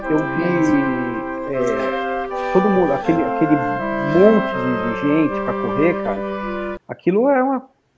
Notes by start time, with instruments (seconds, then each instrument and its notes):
0.00 bassoon C3, clarinet E4, oboe G4, flute C5
1.51 bassoon C4, clarinet G4, oboe C5, flute E5
1.89 flute F5
2.28 bassoon B3, oboe D5, flute G5
3.00 bassoon A3, clarinet C4, oboe C5, flute F5
3.40 clarinet D4
3.77 bassoon G3, clarinet E4, flute E5
4.15 clarinet C4
4.50 bassoon F#3, clarinet A4, flute D#5
4.90 flute D5
5.28 bassoon G3, clarinet G4
6.03 oboe B4
6.41 clarinet F4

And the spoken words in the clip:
Eu vi. É, todo mundo, aquele, aquele monte de, de gente para correr, cara, aquilo é uma,